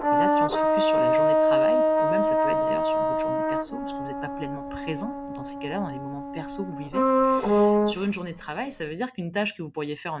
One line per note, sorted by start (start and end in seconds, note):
0.00 0.50 D4
0.52 3.66 D#4
3.66 6.92 C#4
6.92 7.43 C4
7.44 7.94 G#3